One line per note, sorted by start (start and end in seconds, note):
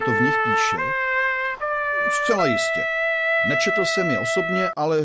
0.00 0.77 A4
0.77 1.56 C5
1.60 2.38 D5
2.38 4.73 E5